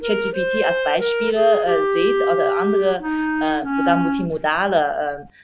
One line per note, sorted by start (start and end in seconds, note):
0.00 0.33 A#4
0.33 0.99 C5
0.99 1.32 A#4
1.33 1.65 G#4
1.65 2.97 G4
2.99 3.61 D#4
3.61 4.27 C#4